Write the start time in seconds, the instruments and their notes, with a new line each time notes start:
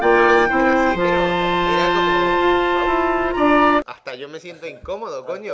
0.00 bassoon A#3, clarinet F4, oboe D5, flute G5
0.48 bassoon C4, clarinet E4, oboe C5
0.94 bassoon F3, clarinet F4, flute A5
2.39 bassoon F4
2.86 bassoon E4
3.32 bassoon D4, oboe D5, flute A#5